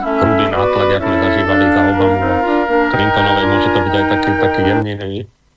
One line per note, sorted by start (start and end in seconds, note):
0.00 0.52 A3
0.00 0.49 C#4
0.00 0.48 E4
0.00 0.50 E5
0.50 0.96 B3
0.50 0.98 F#4
0.50 0.99 B4
0.50 0.98 D5
0.96 1.44 C#4
0.96 1.46 E4
0.96 1.93 A4
0.96 1.47 E5
1.44 1.92 D4
1.44 2.18 D4
1.44 2.91 F5
1.93 2.19 A#3
1.93 4.81 A#4
2.18 2.43 C4
2.18 2.41 D#4
2.41 2.68 D4
2.41 2.65 F4
2.68 2.92 A#3
2.68 2.92 D4
2.91 3.40 D#4
2.91 3.39 D#4
2.91 3.39 G5
3.39 3.86 D4
3.39 3.88 F4
3.39 3.87 G#5
3.86 4.34 D#4
3.86 4.59 D#4
3.86 4.82 G5
4.36 4.82 D#3
4.59 4.82 D4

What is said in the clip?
hrubý nátlak, jak sme zažívali za Obamu a Clintonovej, môže to byť aj taký, taký jemný